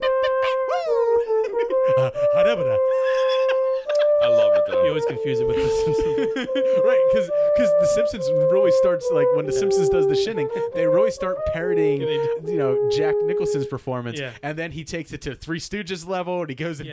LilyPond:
\new Staff \with { instrumentName = "horn" } { \time 4/4 \tempo 4 = 140 c''2 ais'4 a'8 ais'8 | c''4 d''4 c''2~ | c''4 d''2 c''8 ais'8 | a'2. c''4~ |
c''4 d''2 c''4~ | c''4 b'4 g'2 | a'8 ais'8 c''4 cis''8 dis''8 gis'4 | ais'4 gis'2. | }